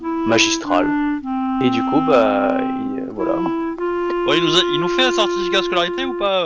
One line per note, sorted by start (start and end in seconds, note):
0.00 0.63 E4
0.63 1.21 D4
1.21 3.10 C4
3.16 3.76 E4
3.76 6.29 F4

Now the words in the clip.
magistral. Et du coup, bah il- euh, voilà. Ouais, il nous, a- il nous fait un certificat de scolarité ou pas,